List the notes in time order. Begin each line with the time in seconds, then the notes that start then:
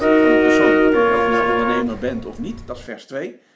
0.00 D#4 F#4 A#4 D#5
0.92 A#3 F4 C#5